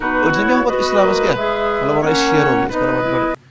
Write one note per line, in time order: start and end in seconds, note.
0.00 0.67 B2
0.00 0.32 D#4
0.00 0.66 F#4
0.00 0.31 B4
0.32 0.66 E4
0.32 0.67 C#5
0.66 1.01 B3
0.66 1.34 F#4
0.66 2.01 B4
0.66 1.34 D#5
1.01 1.34 A#3
1.34 2.00 G#3
1.34 2.02 G#4
1.34 2.02 E5
2.00 2.68 A#3
2.00 2.69 C#4
2.00 2.68 C#5
2.00 2.69 F#5
2.68 3.35 B3
2.68 3.02 D#4
2.68 3.35 B4
2.68 3.35 D#5
3.02 3.35 E4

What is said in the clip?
أڑۍ چھِنہٕ بیٚہوان پَتہٕ اِسلامَس کیٛاہ مطلب وَنو أسۍ شیرو یہِ أسۍ کَرو اَتھ بَڑٕ